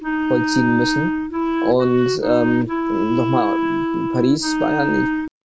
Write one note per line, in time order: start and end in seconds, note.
0.00 1.29 D#4
1.29 1.73 E4
1.76 2.19 F#4
2.19 2.63 D#4
2.66 4.39 E4
4.39 5.27 D#4